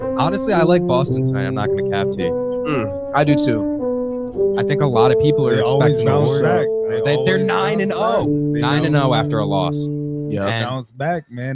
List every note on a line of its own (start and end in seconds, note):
0.00 0.52 C4
0.52 1.06 F3
1.08 1.62 C3
1.62 2.16 G3
2.19 2.71 B3
2.71 3.26 C#4
3.27 3.79 D4
3.79 4.33 B3
4.36 4.90 G3
4.92 8.19 A3
8.20 10.38 D3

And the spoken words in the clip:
Honestly, I like Boston tonight. I'm not going to cap to you. Mm, I do too. I think a lot of people are They expecting the Warriors. back. They, They they're nine and bounce zero. Nine and zero after a loss. Yeah, And- bounce back, man.